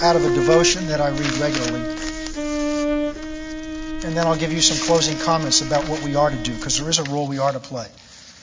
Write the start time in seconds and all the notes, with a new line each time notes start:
0.00 F4
0.74 D#4
2.35 D4
3.15 D#4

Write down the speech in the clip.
out of a devotion that I read regularly. And then I'll give you some closing comments about what we are to do, because there is a role we are to play.